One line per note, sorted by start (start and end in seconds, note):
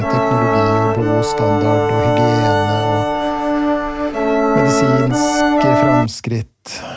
0.00 0.97 A3
0.00 0.97 C#4
0.00 6.05 A4
0.00 0.97 E5
0.97 3.15 D3
0.97 4.12 D4
0.97 4.13 F#5
3.19 4.12 D4
4.12 5.09 A3
4.12 5.08 C#4
4.12 5.10 E5
5.08 6.05 D4
5.08 6.06 D4
5.08 5.57 F#5
5.57 6.05 E5